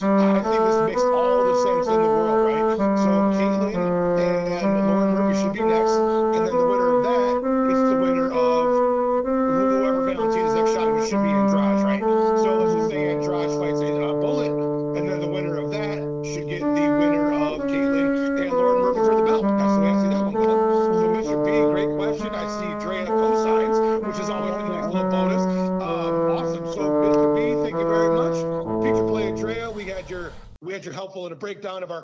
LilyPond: \new Staff \with { instrumentName = "bassoon" } { \time 4/4 \tempo 4 = 65 g8 a8 b4 a4 g4 | f4 g4 a4 b4 | c'4 b4 c'4 a4 | g4 a4 d2~ |
d2 d'4 cis'4 | b8 a8 g4 a4 d4 | gis4 a4 gis4 fis4 | e4 d4 e4 a,4 | }